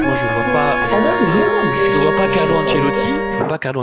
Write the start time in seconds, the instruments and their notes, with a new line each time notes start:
0.00 tuba C#4, cello F4, oboe C#5, trumpet G#5
0.44 tuba B3
0.86 tuba A#3, trumpet A#5
1.31 tuba G#3
1.74 tuba G3, cello A#3